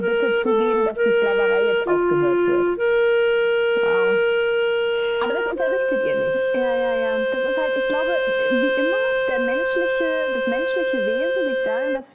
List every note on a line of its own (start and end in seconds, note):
0.00 0.44 A#4
0.44 0.90 A4
0.95 1.85 A#4
1.85 2.77 F4
2.77 5.53 A#4
5.56 12.00 C5